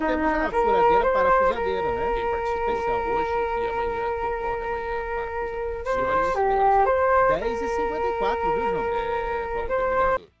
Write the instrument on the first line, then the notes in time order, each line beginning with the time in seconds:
flute
0.00 D#4
0.52 A#4
1.02 C5
1.54 A#4
5.84 C5
6.34 G4
6.85 C5
7.40 A#4
9.68 C5